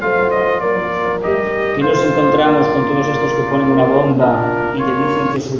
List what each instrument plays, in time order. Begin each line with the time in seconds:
0.00 tuba A3, trombone F4, horn C5, trumpet F5
0.30 trumpet D#5
0.60 tuba A#3, horn A#4, trumpet D5
1.21 tuba G3, trombone G4, trumpet D#5
1.80 tuba A3, trombone F4, trumpet C5, horn C5
2.38 tuba A#3, horn A#4, trumpet D5
4.17 trombone D4, horn F4, trumpet A#4
4.77 trombone F4, horn A#4, trumpet C#5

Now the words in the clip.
Que nos encontramos con todos estos que ponen una bomba y te dicen que su